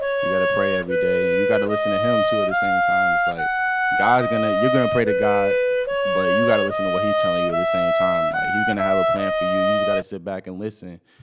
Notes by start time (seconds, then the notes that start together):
0.00 C#5
0.87 B4
1.68 D#5
2.50 F5
3.36 F#5
4.17 D#5
5.03 B4
5.86 C#5
6.69 D#5
7.50 E5
8.32 F#5
8.77 E5
9.17 D#5